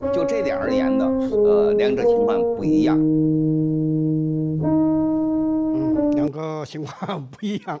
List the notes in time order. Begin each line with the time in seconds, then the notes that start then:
0.01 C#4
0.66 C4
1.30 G#3
1.98 A#3
2.62 D#3
4.62 D#4
5.95 D4